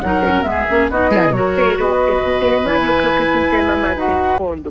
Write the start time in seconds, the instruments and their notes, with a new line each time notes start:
0.00 bassoon F#3, clarinet D#4, oboe A#4, flute F#5
0.22 clarinet C#4
0.42 bassoon G#3, clarinet B3, flute E5
0.50 oboe G#4
0.69 bassoon A#3, clarinet C#4
0.89 bassoon B3, clarinet D#4, oboe F#4, flute D#5
1.10 clarinet E4, oboe G#4
1.30 bassoon F#3, clarinet F#4, oboe A#4, flute C#5
1.78 bassoon B3, oboe B4, flute D#5
2.22 bassoon B2
2.65 bassoon E3, clarinet E4, flute G#5
3.52 bassoon E4
3.95 bassoon D#4, clarinet F#4, flute F#5